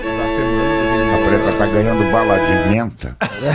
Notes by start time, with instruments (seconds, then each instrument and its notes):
0.00 cello A3, viola E4, violin C#5 A5
1.83 cello E4, violin B4 G#5
2.30 viola D#4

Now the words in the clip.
a semana do Vini A Moura. preta tá ganhando bala de menta.